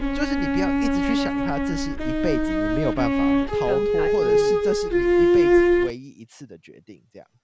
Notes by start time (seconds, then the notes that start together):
0.00 C#4
1.99 D#4
2.96 C#4
3.48 G#4
4.90 F4